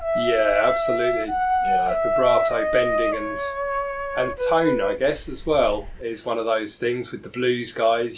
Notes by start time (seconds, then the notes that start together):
0.00 E5
1.25 F#5
1.88 E5
2.49 D#5
3.11 C#5
4.37 B4